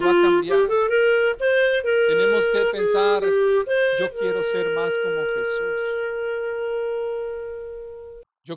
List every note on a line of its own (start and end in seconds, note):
0.00 0.43 F4
0.48 0.68 G4
0.68 0.89 A4
0.89 1.35 A#4
1.39 1.83 C5
1.83 2.75 A#4
2.75 3.19 G#4
3.19 3.65 G4
3.66 4.11 C5
4.11 8.23 A#4